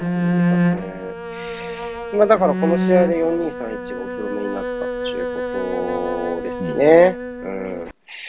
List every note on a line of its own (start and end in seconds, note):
0.00 0.78 F3
0.78 2.36 A#3
2.37 3.12 F#3
3.12 7.86 B3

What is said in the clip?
アメリカ戦。今だからこの試合で4231がお披露目になったっていうことですね。うん。